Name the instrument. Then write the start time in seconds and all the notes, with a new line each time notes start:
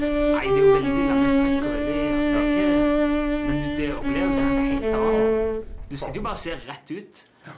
viola
0.00 D4
0.44 G4
0.82 C#4
1.61 D4
4.02 C#4
4.81 A3